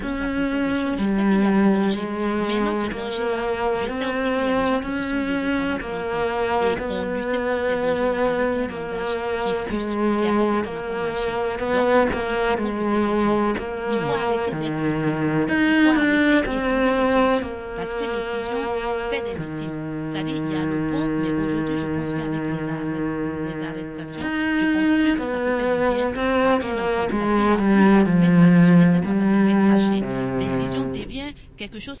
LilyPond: \new Staff \with { instrumentName = "cello" } { \time 4/4 \tempo 4 = 62 cis'4 g4 gis4 ais4 | c'4 cis'4 ais4 b4~ | b4 ais4 gis4 ais4 | b8 ais8 gis4 ais4 dis4 |
dis'8 d'8 c'4 ais2 | dis1~ | dis4 dis'4 b4 c'8 ais8 | gis8 g8 f4 g4 c4 | }